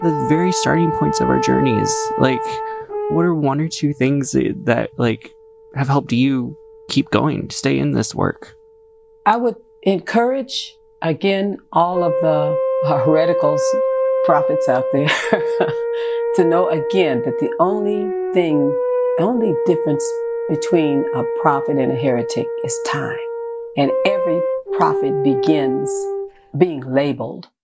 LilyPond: \new Staff \with { instrumentName = "horn" } { \time 4/4 \tempo 4 = 73 a'2.~ a'8 gis'8 | a'1~ | a'1~ | a'2~ a'8 c''4.~ |
c''2~ c''8 ais'4.~ | ais'4. fis'4 b'4 ais'8~ | ais'1~ | ais'4 c''4 g'2 | }